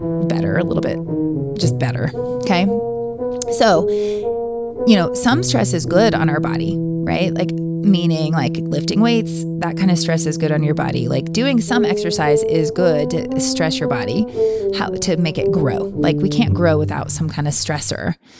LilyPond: \new Staff \with { instrumentName = "tuba" } { \time 4/4 \tempo 4 = 113 e2 dis8 cis8 b,4 | b4 ais4 b8 ais8 gis4 | ais4 b4 b,4 e4~ | e1~ |
e1~ | e2 gis4 a4 | b4 c'4 b4 a8 g8 | fis4 g4 d4 g,4 | }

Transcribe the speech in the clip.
better, a little bit just better. Okay. So, you know, some stress is good on our body, right? Like, meaning like lifting weights, that kind of stress is good on your body. Like doing some exercise is good to stress your body, how to make it grow. Like we can't grow without some kind of stressor,